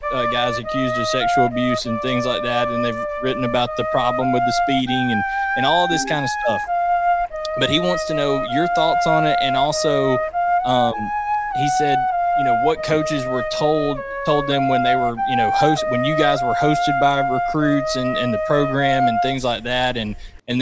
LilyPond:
\new Staff \with { instrumentName = "flute" } { \time 4/4 \tempo 4 = 99 d''4 dis''4 f''8 dis''8 d''4~ | d''2 dis''4 f''4 | g''2 gis''4 f''4 | dis''2 f''2 |
dis''4 f''8 fis''8 gis''4 fis''4 | f''4 dis''2 cis''4 | f''4 g''4 dis''4 f''4~ | f''4 dis''2 f''4 | }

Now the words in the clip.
uh, guys accused of sexual abuse and things like that, and they've written about the problem with the speeding and and all this mm-hmm. kind of stuff. But he wants to know your thoughts on it, and also, um, he said, you know, what coaches were told told them when they were, you know, host when you guys were hosted by recruits and, and the program and things like that. And and